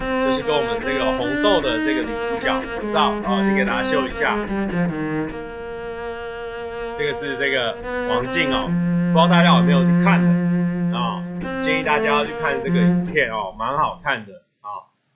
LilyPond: \new Staff \with { instrumentName = "cello" } { \time 4/4 \tempo 4 = 147 c'4 ais4 c'4 d'4 | dis'4 ais4 c'8 ais8 gis4 | g4 c'4 ais8 gis8 g8 f8 | dis4 ais2.~ |
ais2.~ ais16 b8.~ | b16 c'4 f2~ f8.~ | f1 | c'4 a4 ais4 f4 | }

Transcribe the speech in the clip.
就是跟我们这个红豆的这个女主角合照哦，先给大家秀一下。这个是这个王静哦，不知道大家有没有去看的啊，建议大家要去看这个影片哦，蛮好看的啊。